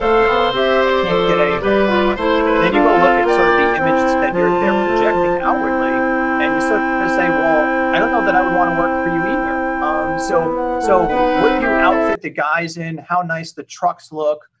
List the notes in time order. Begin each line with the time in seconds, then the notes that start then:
0.00 A3 A4 C5 F5
0.27 B3
0.52 C4 G4 E5
0.83 D5
1.07 F3 A4
1.61 G3 G4 B4
1.88 F4
2.15 A3 E4 C5
2.45 B4
2.69 D4 F4 A4 F5
2.94 C4
3.23 A#3 D5 G5
3.77 C4 E4 C5
4.31 F3 F4 A5
4.60 G3
4.86 A3
5.13 F3
5.39 C4 E4 G5
10.27 B3
10.54 F#5
10.81 A3
11.08 B3 D#4 B4
11.33 C4
11.61 E4 G4 E5
11.91 A4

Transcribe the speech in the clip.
Like no one, I can't get anyone. And then you go look at sort of the image that you're they're projecting outwardly, and you sort of say, well, I don't know that I would want to work for you either. Um, so, yeah. so what you outfit the guys in, how nice the trucks look,